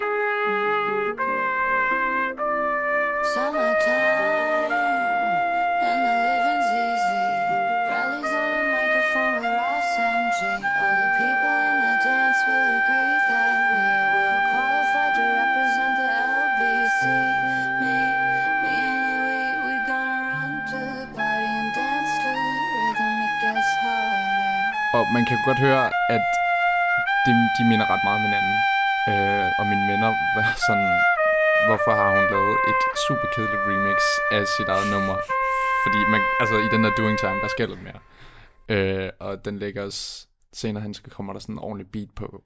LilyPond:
\new Staff \with { instrumentName = "trumpet" } { \time 4/4 \tempo 4 = 51 gis'4 c''4 d''4 dis''4 | f''2. dis''4 | f''4 g''2.~ | g''1~ |
g''2 gis''4 ais''8 gis''8 | g''4 gis''4 f''4 g''4~ | g''2 f''8 dis''8 d''8 c''8 | d''2 c''2 | }